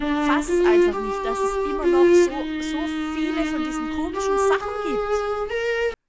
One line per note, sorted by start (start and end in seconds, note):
0.00 0.45 D4
0.48 0.92 F4
0.92 1.83 G4
1.83 2.28 F4
2.30 4.13 D#4
4.13 4.59 G4
4.60 5.49 G#4
5.49 5.94 A#4